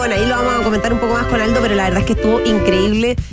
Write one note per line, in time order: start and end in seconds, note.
0.00 0.34 B3
0.00 2.17 G4
0.00 0.71 D5
0.00 0.36 G5
0.34 0.70 G#3
0.34 0.71 F5
0.71 2.17 C4
0.71 2.14 C5
0.71 2.16 E5
2.14 2.88 D4
2.14 2.88 F4
2.14 2.50 A4
2.14 2.88 D5
2.53 2.88 B4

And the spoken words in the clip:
Bueno, ahí lo vamos a comentar un poco más con Aldo, pero la verdad es que estuvo increíble.